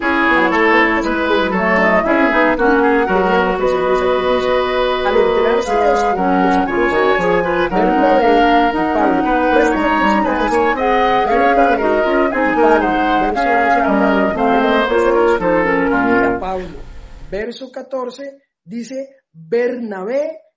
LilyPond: <<
  \new Staff \with { instrumentName = "flute" } { \time 4/4 \tempo 4 = 117 cis''2 b'4 cis''8 dis''8 | e''4 fis''2 dis''4~ | dis''2. f''4 | fis''4 gis''2 fis''4 |
f''4 fis''2 ais''4 | gis''4 fis''4 f''4 dis''4 | gis''4 fis''4 f''4 dis''4 | f''8 dis''8 cis''4 c''8 ais'4. | }
  \new Staff \with { instrumentName = "oboe" } { \time 4/4 gis'4 a'4 b'4 a'4 | gis'4 fis'8 gis'8 ais'4 b'4~ | b'1 | ais'4 cis''4. b'8 ais'4~ |
ais'2 b'4 cis''4 | b'8 cis''8 dis''4 cis''8 b'8 ais'4 | gis'8 ais'8 c''4 gis'4 ais'4 | c''4. ais'8 a'4 f'4 | }
  \new Staff \with { instrumentName = "clarinet" } { \time 4/4 e'2. a4 | e'8 dis'8 cis'4 fis'2~ | fis'2. gis'4 | cis'4 f'8 fis'8 gis'8 f'8 dis'4 |
d'4 dis'2.~ | dis'4 gis'2 fis'8 f'8 | dis'2 cis'2 | c'4 f'4 dis'8 cis'4. | }
  \new Staff \with { instrumentName = "bassoon" } { \time 4/4 cis'8 b8 a4 gis4 fis4 | cis'8 b8 ais4 fis4 b4~ | b2 ais4 gis4 | fis4 cis8 dis8 f4 fis8 gis8 |
ais4 dis'8 cis'8 b8 ais8 gis8 g8 | gis8 ais8 c'4 cis'4 dis'8 cis'8 | c'8 ais8 gis4 cis'4 g4 | a4 ais4 f4 ais,4 | }
>>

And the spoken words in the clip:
a las puertas y con toda la multitud querían ofrecerle sacrificios. Al enterarse de esto, los apóstoles Bernabé y Pablo, presten atención a esto, Bernabé y Pablo, verso 12 habla de Bernabé le llamaban Zeus y a Pablo, verso 14 dice Bernabé